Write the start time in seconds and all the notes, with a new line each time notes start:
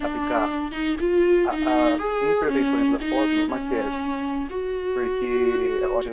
0.00 D4
0.71 D#4
0.99 F4
1.51 D#4
1.98 G#4
2.47 C#4
3.00 D#4
3.48 C#4
4.50 F#4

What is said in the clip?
aplicar a, as imperfeições da foto nas maquetes. Porque eu acho que